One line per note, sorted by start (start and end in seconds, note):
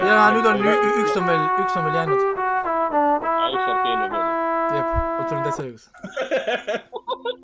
0.00 0.59 F#4
0.59 1.18 G#4
1.18 2.06 F#4
2.06 2.35 G4
2.36 2.64 F#4
2.64 2.91 E4
2.91 3.20 D4
3.22 3.52 E4
3.52 4.11 F#4
4.11 5.58 E4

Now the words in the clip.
ja nüüd on, üks on veel, üks on veel jäänud. Üks Arkeenia veel. jep, sul on täitsa õigus.